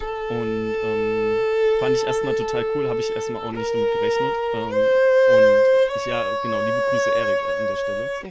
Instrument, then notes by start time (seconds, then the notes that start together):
violin
0.00 A4
3.55 A#4
4.71 C5
5.88 C#5